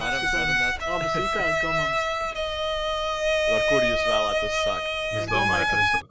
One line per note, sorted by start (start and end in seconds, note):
0.00 0.78 F#5
0.80 2.34 E5
2.34 5.26 D#5
5.27 6.02 G#5